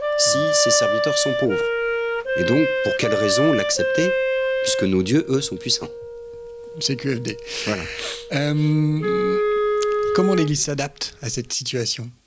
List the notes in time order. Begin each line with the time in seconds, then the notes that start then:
0.00 D5
1.47 A#4
2.25 C5
3.01 D5
3.76 C5
4.87 A#4
8.99 G#4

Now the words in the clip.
si ses serviteurs sont pauvres. Et donc, pour quelle raison l'accepter Puisque nos dieux, eux, sont puissants. C'est QFD. Voilà. Euh, comment l'Église s'adapte à cette situation,